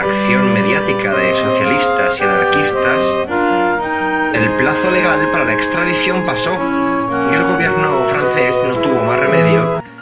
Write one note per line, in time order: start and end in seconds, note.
0.00 1.09 G3
0.00 1.60 G4
0.00 1.07 B4
0.00 1.09 D5
1.09 2.17 C4
1.09 2.19 C5
1.09 1.63 D#5
1.60 2.15 G#4
1.60 2.17 F5
2.17 2.72 B3
2.17 3.27 G4
2.17 2.72 D5
2.17 2.72 G5
2.72 3.26 C4
2.72 3.27 C5
2.72 3.27 D#5
3.26 3.78 D4
3.26 3.79 F4
3.26 4.33 A#4
3.26 3.81 F5
3.78 4.32 D#4
3.78 6.51 D#4
3.78 4.35 G5
4.33 6.54 G#3
4.33 6.51 C5
4.33 7.08 G#5
6.52 7.08 C#4
6.52 7.08 E4
6.52 7.62 C#5
7.08 7.62 A#3
7.08 7.63 C#4
7.08 7.90 F#5
7.62 8.18 F#3
7.62 8.72 F#4
7.62 8.17 A#4
7.90 8.17 E5
8.17 8.73 B3
8.17 9.80 B4
8.17 8.73 D#5
8.72 9.27 G#3
8.72 8.99 E4
8.72 9.80 E5
9.01 9.26 F#4
9.26 9.80 E3
9.26 9.80 G#4